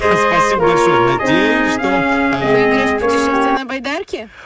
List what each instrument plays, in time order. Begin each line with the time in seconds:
0.00 tuba G#3, clarinet G#4, flute C5, trumpet D#5
0.57 tuba A#3, clarinet F4, flute A#4, trumpet C#5
1.18 tuba C4, flute G#4, trumpet D#5
1.24 clarinet D#4
1.78 clarinet C#4, tuba C#4, trumpet F5
2.40 tuba G#3, clarinet C4, trumpet D#5
3.00 tuba A#3, clarinet C#4, trumpet C#5
3.31 flute G4